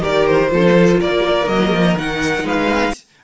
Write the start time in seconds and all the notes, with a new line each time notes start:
0.00 D#3 G4 A#4 D5
0.27 C5
0.49 F3 F4 A4
1.00 A#3 A#4 D5
1.48 F#3 A#3 D#5
1.71 F3
1.97 D#3 D#4 F#5
2.43 G#3 B4 F5